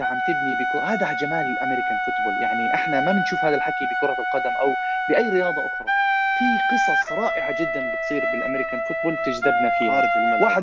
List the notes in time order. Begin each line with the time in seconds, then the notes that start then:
0.00 F#5
5.86 G5
7.06 E5
9.41 F5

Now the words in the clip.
عم تبني بكرة هذا جمال ال American football. يعني إحنا ما بنشوف هذا الحكي بكرة القدم أو بأي رياضة أخرى. في قصص رائعة جدا بتصير بال American football بتجذبنا فيها. خارج الملعب. واحد